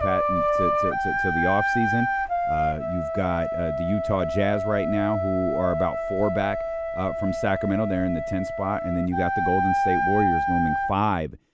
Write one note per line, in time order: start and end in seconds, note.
0.00 0.90 D5
0.90 2.27 G5
2.28 2.72 F5
2.72 9.09 E5
9.10 10.91 G5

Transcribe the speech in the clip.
pat to, to, to, to the offseason. Uh, you've got uh, the Utah Jazz right now, who are about four back uh, from Sacramento. They're in the 10th spot. And then you got the Golden State Warriors looming five